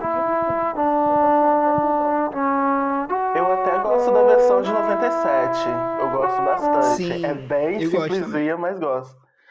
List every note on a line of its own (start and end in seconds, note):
0.00 0.75 E4
0.75 2.31 D4
2.31 3.09 C#4
3.09 3.86 F#4
3.86 4.63 B3
4.63 6.19 E4
6.21 6.60 F#4
6.60 6.99 D4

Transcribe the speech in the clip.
Mas enfim, tô torcendo pra ser bom. Eu até gosto da versão de 97. Eu gosto bastante. Sim, é bem eu gosto simplesinha, mas gosto.